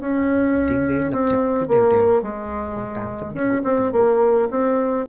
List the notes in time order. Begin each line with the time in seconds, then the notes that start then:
0.00 C#4
1.12 C4
1.67 A#3
2.22 G#3
3.33 C#4
3.64 C4
3.92 A#3
4.50 C4